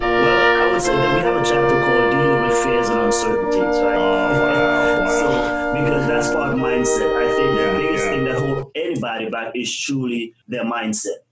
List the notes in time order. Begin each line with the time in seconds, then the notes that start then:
0.00 A#2 F4 A#4 D5
0.39 A#3
0.83 A3 C5
1.21 A#3 A#4 D5
3.42 D4
3.59 F5
5.79 A#2
6.55 D#3 G4 D#5